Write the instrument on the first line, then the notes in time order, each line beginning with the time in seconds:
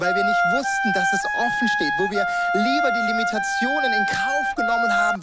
clarinet
0.00 F5
0.61 G5
1.21 G#5
2.13 F5
3.33 G5
4.56 F5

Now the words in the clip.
weil wir nicht wussten, dass es offen steht, wo wir lieber die Limitationen in Kauf genommen haben,